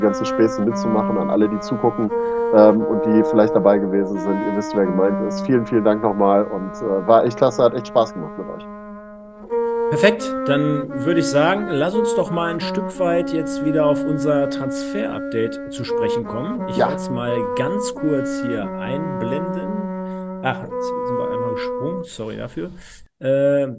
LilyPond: \new Staff \with { instrumentName = "bassoon" } { \time 4/4 \tempo 4 = 87 c'4 g4 gis4 ais4 | dis2 dis'4 g4 | gis1~ | gis4.~ gis16 ais4 c'4 cis'16~ |
cis'8. f'8 ais8 gis8 fis8 cis'4~ cis'16~ | cis'2. ais8 gis8 | fis4 b4 cis'4 fis4~ | fis2 b2 | }